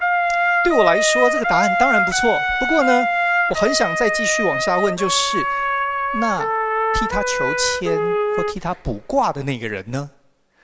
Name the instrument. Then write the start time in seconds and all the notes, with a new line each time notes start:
trumpet
0.00 F5
0.70 D#5
1.43 F5
2.11 F#5
2.81 F5
3.54 D#5
4.97 C#5
6.39 A4
7.10 B4
7.85 G#4